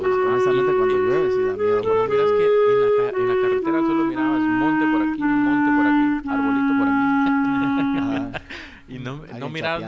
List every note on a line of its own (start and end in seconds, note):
0.00 1.55 F#4
1.55 1.81 G#4
1.82 2.07 A4
2.07 3.10 G#4
3.10 3.62 F#4
3.62 4.12 E4
4.12 5.15 D#4
5.17 6.21 D4
6.23 8.30 C#4